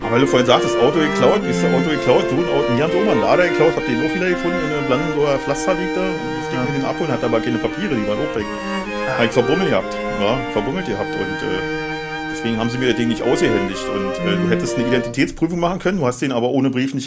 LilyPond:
<<
  \new Staff \with { instrumentName = "violin" } { \time 4/4 \tempo 4 = 127 ais'8 c''8 d''4 e''4 f''4~ | f''4 d''4 c''8 ais'8 f''4 | g''4 f''2 g''4~ | g''1~ |
g''4.~ g''16 ais''4 gis''4 g''16~ | g''8. f''2 g''4~ g''16~ | g''1 | f''4 dis''2 d''4 | }
  \new Staff \with { instrumentName = "violin" } { \time 4/4 f'4 ais'2 a'4 | c''4 ais'4 a'4 ais'4~ | ais'4 c''4 ais'2~ | ais'1~ |
ais'8. c''4 cis''4 c''4 g'16~ | g'8. c''4 ais'2~ ais'16~ | ais'1 | b'4 c''2 ais'4 | }
  \new Staff \with { instrumentName = "viola" } { \time 4/4 d'8 dis'8 f'4 g'4 c'4 | f'2 dis'4 f'4 | dis'4 c'4 d'4 dis'4~ | dis'1~ |
dis'1~ | dis'4.~ dis'16 d'4 dis'4~ dis'16~ | dis'1 | f'4 g'4 f'2 | }
  \new Staff \with { instrumentName = "cello" } { \time 4/4 ais,4 ais8 a8 g4 f4 | a4 ais4 c'4 d'4 | dis'4 f'4 ais4 dis'4~ | dis'4 dis2~ dis16 dis'8.~ |
dis'16 d'8 c'8 ais8 gis8 g8 gis8 ais8.~ | ais8. gis4 ais4 dis4~ dis16~ | dis2. dis'4 | d'4 c'4 f4 ais4 | }
>>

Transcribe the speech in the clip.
aber weil du vorhin sagtest, Auto geklaut, bist du Auto geklaut, du, ein Auto, mir haben sie auch mal einen Lader geklaut, hab den auch wieder gefunden in einem Blandendoer Pflasterweg da, und durfte ich Ja. mir den abholen, hatte aber keine Papiere, die waren auch weg. Ah. Habe ich verbummelt gehabt. Ja, verbummelt gehabt. Und äh, deswegen haben sie mir das Ding nicht ausgehändigt. Und äh, du hättest eine Identitätsprüfung machen können, du hast den aber ohne Brief nicht